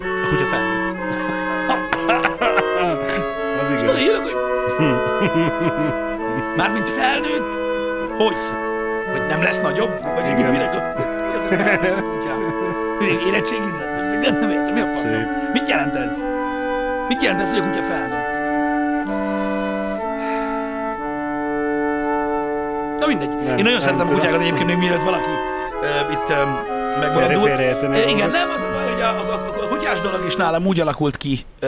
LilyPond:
<<
  \new Staff \with { instrumentName = "flute" } { \time 4/4 \tempo 4 = 63 cis''4 c''4 cis''8 dis''8 e''4~ | e''8 dis''4 e''4 cis''4 b'8~ | b'8 cis''4 dis''4 e''4.~ | e''8 cis''2 fis''4.~ |
fis''4 g''2 fis''4 | e''2 fis''2~ | fis''4 a''2 gis''4 | fis''4 e''8 dis''2~ dis''8 | }
  \new Staff \with { instrumentName = "oboe" } { \time 4/4 a'4 gis'4. c''8 cis''4~ | cis''8 b'2 a'4 b'8~ | b'8 a'2 gis'4 b'8~ | b'8 a'2.~ a'8~ |
a'4 b'4 a'2 | b'4 a'2.~ | a'4. b'8 c''4 b'8 cis''8 | dis''4 cis''2 c''4 | }
  \new Staff \with { instrumentName = "clarinet" } { \time 4/4 fis'8 e'8 dis'4 e'8 fis'8 gis'8 a'8~ | a'8 fis'4 e'2~ e'8~ | e'4. fis'4 b4 e'8~ | e'2~ e'8 d'4.~ |
d'2 e'4 d'4~ | d'4 cis'4 d'2~ | d'4 fis'2 gis'4~ | gis'2 a'4 gis'8 fis'8 | }
  \new Staff \with { instrumentName = "bassoon" } { \time 4/4 fis2 e8 dis8 cis8 cis'8~ | cis'8 b8 a8 gis4 a4 gis8~ | gis8 a4 fis4 e4 gis8~ | gis8 a2 d'4. |
cis'4 b4 cis'4 d'4 | g4 a4 d2~ | d4 d'4 dis'4 e'4 | c'4 cis'4 fis4 gis4 | }
>>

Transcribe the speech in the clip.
A kutya felnőtt. Az igen. Tudod, írok, hogy... Mármint felnőtt, hogy? Hogy nem lesz nagyobb? Vagy Igen. mire gond- Mi az, hogy felnőtt a kutya? Érettségizett? Vagy, nem, nem értem, mi a faszom? Szép. Mit jelent ez? Mit jelent ez, hogy a kutya felnőtt? Na mindegy. Nem, Én nagyon nem szeretem a kutyákat egyébként, még mielőtt valaki itt megmaradul. Félre- a Igen, dolgot. nem, az a baj, hogy a, a, a, a kutyás dolog is nálam úgy alakult ki,